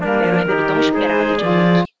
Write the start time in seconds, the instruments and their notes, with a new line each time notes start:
0.00 cello G3, saxophone A#3, trumpet D4, clarinet A#4
0.24 cello F3
0.45 cello D#3, saxophone D#4, trumpet G4
0.93 cello G#3, trumpet G#4, clarinet C5
1.37 cello F3, saxophone F4, clarinet D5